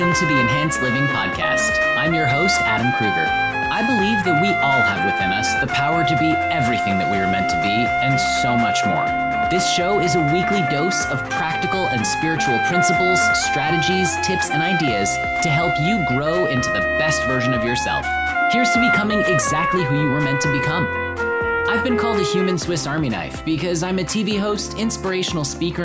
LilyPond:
\new Staff \with { instrumentName = "trumpet" } { \time 4/4 \tempo 4 = 85 c''4 cis''4 dis''4 f''4 | g''4 gis''4 f''4 g''4 | f''1~ | f''1 |
g''4 gis''8 g''8 f''4 g''4 | gis''8 g''8 f''2 dis''4~ | dis''4 gis''8 fis''8 f''4 dis''8 cis''8 | b'2 ais'4 gis'4 | }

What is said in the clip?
Welcome to the Enhanced Living Podcast. I'm your host, Adam Kruger. I believe that we all have within us the power to be everything that we are meant to be and so much more. This show is a weekly dose of practical and spiritual principles, strategies, tips, and ideas to help you grow into the best version of yourself. Here's to becoming exactly who you were meant to become. I've been called a human Swiss Army knife because I'm a TV host, inspirational speaker